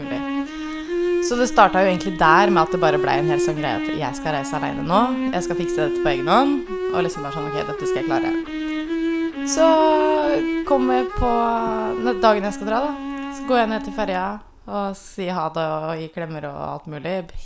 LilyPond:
\new Staff \with { instrumentName = "viola" } { \time 4/4 \tempo 4 = 135 cis'4 dis'4 f'4 dis'4~ | dis'4 f'4 fis'4 f'4 | dis'4 cis'2 c'4 | f'2. fis'4 |
gis'4. fis'8 e'4 dis'4 | e'4 cis'4 fis'4 e'4 | fis'4 gis'4 fis'2 | cis'1 | }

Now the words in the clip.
mulig. Så det starta jo egentlig der med at det bare blei en hel sånn greie at jeg skal reise aleine nå. Jeg skal fikse dette på egen hånd. Og liksom bare sånn OK, dette skal jeg klare. Så kommer jeg på dagen jeg skal dra, da. Så går jeg ned til ferja og sier ha det og gir klemmer og alt mulig.